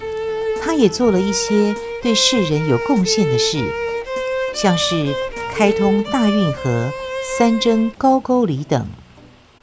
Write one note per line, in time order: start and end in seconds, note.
0.00 1.00 A4
1.00 2.01 A#4
2.01 2.51 C5
2.52 3.03 A#4
3.04 3.53 A4
3.53 4.04 A#4
4.05 4.53 C5
4.53 5.04 D5
5.05 5.30 C5
5.31 5.54 A#4
5.54 6.04 A4
6.04 6.55 D5
6.55 7.93 C5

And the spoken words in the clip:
他也做了一些对世人有贡献的事，像是开通大运河、三征高句丽等。